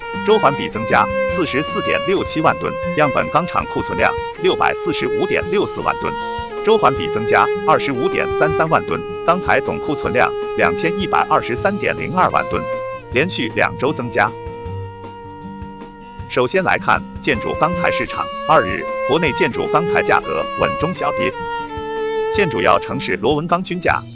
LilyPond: \new Staff \with { instrumentName = "violin" } { \time 4/4 \tempo 4 = 83 ais'4 c''4 cis''4 c''4~ | c''4 ais'4 gis'2 | ais'4 gis'2 g'4 | gis'1~ |
gis'4 c''4 ais'2~ | ais'1 | c''4 cis''4 c''8 ais'8 gis'4 | cis''4 c''8 ais'8 a'2 | }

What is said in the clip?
周环比增加四十四点六七万吨；样本钢厂库存量六百四十五点六四万吨，周环比增加二十五点三三万吨；钢材总库存量两千一百二十三点零二万吨，连续两周增加。首先来看建筑钢材市场，二日国内建筑钢材价格稳中小跌，现主要城市螺纹钢均价